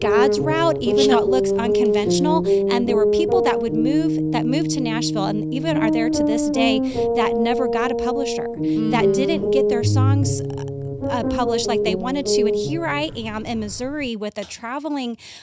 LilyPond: \new Staff \with { instrumentName = "tuba" } { \time 4/4 \tempo 4 = 147 gis4 cis4 gis4 g4 | gis4 f4 g4 gis4 | ais4 dis2.~ | dis2 dis'4 d'4 |
c'4 ais2.~ | ais4 dis4 g4 gis4 | gis,4 cis2 cis'8 c'8 | ais8 gis8 fis4 gis4 cis4 | }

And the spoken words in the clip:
God's route, even though it looks unconventional. And there were people that would move that moved to Nashville, and even are there to this day that never got a publisher, that mm. didn't get their songs uh, uh, published like they wanted to. And here I am in Missouri with a traveling